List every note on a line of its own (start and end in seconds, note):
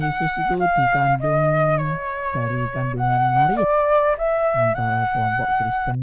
0.00 0.57 F#5
0.59 1.18 F5
1.19 1.77 D#5
1.77 2.96 C#5
2.96 3.56 F#5
3.56 4.16 D5
4.18 4.74 E5
4.74 5.93 F#5